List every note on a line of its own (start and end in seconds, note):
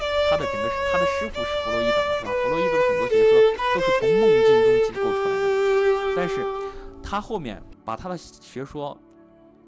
0.00 0.40 D5
0.40 1.30 C#5
1.34 2.23 D5
2.25 3.09 B4
3.09 3.54 A4
3.58 3.79 B4
3.79 4.00 C5
4.00 4.90 A4
4.94 6.73 G4